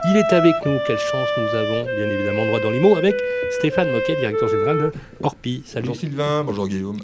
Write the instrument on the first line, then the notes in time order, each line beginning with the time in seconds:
clarinet
0.00 E5
0.62 D5
1.84 C5
3.07 B4
3.69 C5
4.30 A4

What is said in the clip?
Il est avec nous. Quelle chance nous avons, bien évidemment, droit dans l'IMO avec Stéphane Moquet, directeur général de Orpi. Salut. Bonjour Sylvain, bonjour Guillaume.